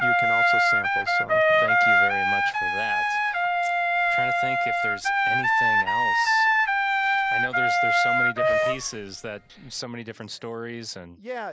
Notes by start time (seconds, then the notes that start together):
0.00 F5
0.83 G5
1.06 F5
1.29 D#5
1.67 F5
2.09 G5
2.53 G#5
3.33 F5
5.03 G5
5.43 A5
5.85 A#5
6.26 A5
6.66 G5
7.52 F5
8.36 D#5